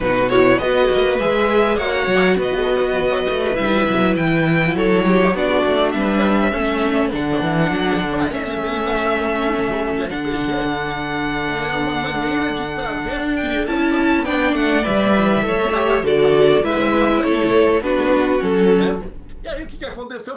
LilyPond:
<<
  \new Staff \with { instrumentName = "violin" } { \time 4/4 \tempo 4 = 101 b'8 cis''8 dis''4 e''4 fis''4 | dis''2 e''4 g''4 | cis''4 d''4 e''2 | fis''2 e''2~ |
e''4 fis''2.~ | fis''2~ fis''8 g''8 a''4 | g''8 fis''8 e''2 d''4 | e''4 cis''4 b'4 a'4 | }
  \new Staff \with { instrumentName = "violin" } { \time 4/4 fis'4 b'2 cis''4 | b'1 | a'8 g'8 fis'4 b'4 a'4~ | a'1~ |
a'1~ | a'1 | d''2 cis''4 a'4 | b'4 a'4 fis'2 | }
  \new Staff \with { instrumentName = "viola" } { \time 4/4 dis'8 e'8 fis'4 gis'4 fis'4~ | fis'2 e'2~ | e'4 d'2 cis'4 | d'2 cis'2~ |
cis'4 d'2.~ | d'2. e'4 | d'4 b'4 a'8 g'8 fis'4 | e'2 d'4 cis'4 | }
  \new Staff \with { instrumentName = "cello" } { \time 4/4 b,4 b8 ais8 gis4 ais8 fis8 | b4. a8 g8 fis8 e4 | fis4 b8 a8 g4 a4 | d8 e8 fis8 d8 a2~ |
a4 d2.~ | d2 d'4 cis'4 | b8 a8 g4 a4 d4 | gis4 a4 b4 fis4 | }
>>